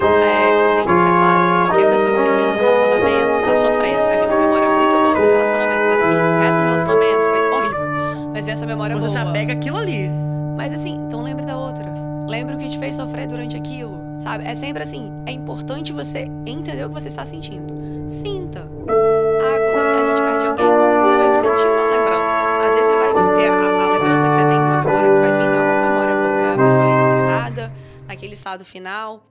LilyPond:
<<
  \new Staff \with { instrumentName = "trumpet" } { \time 4/4 \tempo 4 = 70 c''4 cis''4 dis''2~ | dis''4 cis''4 b'2 | cis''4 d''8 fis''2~ fis''8~ | fis''1~ |
fis''1~ | fis''2 e''2 | d''4 cis''2 d''4~ | d''4 b'2 c''4 | }
  \new Staff \with { instrumentName = "horn" } { \time 4/4 gis'2 ais'4 gis'4~ | gis'4 g'4 gis'2 | a'1~ | a'1~ |
a'1~ | a'1 | f'8 g'8 a'2.~ | a'4 g'2. | }
  \new Staff \with { instrumentName = "trombone" } { \time 4/4 dis'4 f'4 dis'8 cis'8 b8 cis'8 | dis'2. e'4~ | e'4 d'2.~ | d'1~ |
d'1~ | d'2. cis'4 | d'4 e'2 d'4 | fis'4 d'2 dis'4 | }
  \new Staff \with { instrumentName = "tuba" } { \time 4/4 gis4 f4 g4 gis8 ais8 | b8 cis'8 dis'4 gis4 e4 | a4 d2.~ | d1~ |
d1~ | d2 a2 | ais4 a2 fis4 | d4 g2 c4 | }
>>